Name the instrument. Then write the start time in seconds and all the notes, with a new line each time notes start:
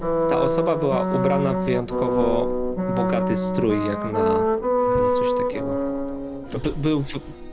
bassoon
0.00 E3
0.89 F#3
1.88 B2
2.75 F#3
3.67 G#3
4.11 A3
4.60 B3
5.51 C#3